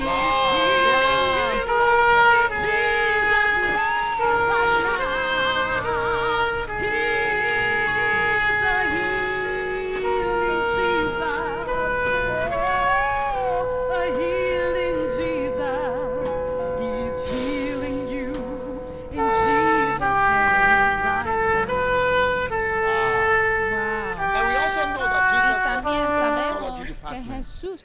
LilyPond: \new Staff \with { instrumentName = "oboe" } { \time 4/4 \tempo 4 = 72 c''2 ais'4 gis'4~ | gis'4 ais'4 c''4 ais'4 | gis'1 | ais'2 b'4 cis''4 |
b'1~ | b'2. a'4 | g'4. a'8 b'4 a'4~ | a'4 g'4 fis'4 d'4 | }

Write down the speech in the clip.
is Wow. healing Wow. Wow. And we also know that Y Jesus was también the sabemos que. Jesús